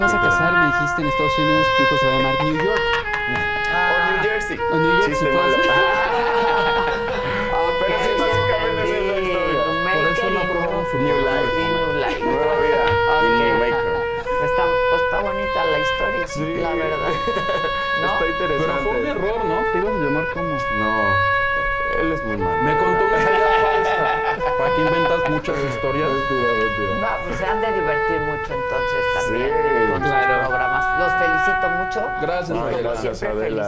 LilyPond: \new Staff \with { instrumentName = "oboe" } { \time 4/4 \tempo 4 = 59 f'4 c''4. ais'8 gis'4~ | gis'8 ais'8 c''4 ais'4 b'4~ | b'4 cis''4. b'4. | ais'2 b'4 c''4 |
cis''2. a'8 b'8 | cis''2 a'2 | b'4 cis''2 a'4 | b'4 a'8 g'8 fis'2 | }